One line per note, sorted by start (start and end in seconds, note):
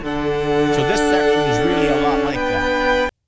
0.00 0.77 D3
0.00 3.09 D4
0.00 2.32 A4
0.00 2.34 F#5
0.79 1.56 D4
1.58 2.33 C#4
2.32 3.09 B3
2.32 3.09 B4
2.32 3.09 G5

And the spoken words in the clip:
So this section is really a lot like that.